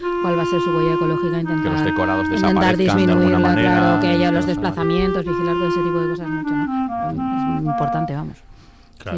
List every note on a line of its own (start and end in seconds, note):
0.00 1.42 F4
1.42 2.84 D#4
2.85 4.76 D4
4.76 5.23 G4
5.23 6.18 F4
6.19 6.42 D#4
6.42 6.66 D4
6.66 6.87 C4
6.87 7.11 A#3
7.14 7.62 C4
7.63 8.10 A#3